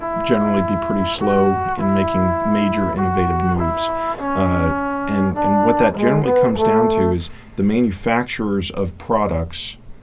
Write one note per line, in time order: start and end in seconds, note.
0.00 1.19 E4
1.20 1.78 F#4
1.78 2.97 E4
2.97 3.56 F#4
3.58 4.17 E4
4.18 5.34 C#4
5.34 5.94 D4
5.95 6.23 G#3
6.23 6.53 B3
6.57 7.16 A3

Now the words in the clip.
generally be pretty slow in making major innovative moves. Uh, and, and what that generally comes down to is the manufacturers of products